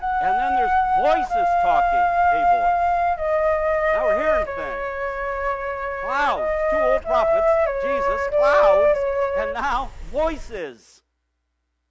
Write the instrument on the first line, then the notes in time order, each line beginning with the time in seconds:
flute
0.00 F#5
1.28 F5
3.17 D#5
4.46 C#5
6.35 D#5
7.04 E5
7.66 C#5
8.30 D5
8.94 C#5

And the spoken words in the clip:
and then there's voices talking, a voice. Now we're hearing things. Clouds, two old prophets, Jesus, clouds, and now voices.